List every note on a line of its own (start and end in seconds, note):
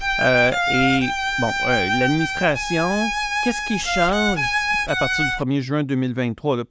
0.00 0.51 G5
0.51 1.00 F5
1.00 2.54 G5
2.54 3.84 G#5
3.85 4.11 F5
4.12 4.36 F#5
4.36 4.87 G#5
4.88 5.40 F#5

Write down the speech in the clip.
Euh, et bon, euh, l'administration, Qu'est-ce qui change à partir du 1er juin 2023?